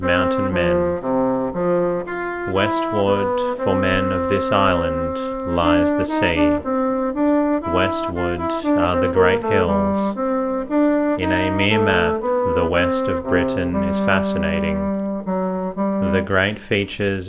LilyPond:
\new Staff \with { instrumentName = "bassoon" } { \time 4/4 \tempo 4 = 118 c'4 f4 c4 f4 | f'4 e'4 b4 c'4~ | c'2. d'4 | dis'8 d'8 c'4 d'4 e'4 |
f'8 e'8 d'8 c'8 ais8 a8 g4 | c'4 d'4 dis'4 a4 | b4 c'4 c4 g4~ | g2 fis4 g4 | }